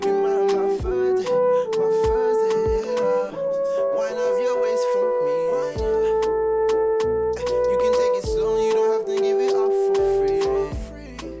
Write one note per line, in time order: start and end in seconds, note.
0.00 0.81 G4
0.84 1.24 F#4
1.24 1.64 B4
1.64 2.86 A4
2.86 3.27 B4
3.33 4.11 C#5
4.11 5.75 B4
5.75 7.39 A4
7.39 8.21 B4
8.24 9.03 A4
9.03 10.68 G4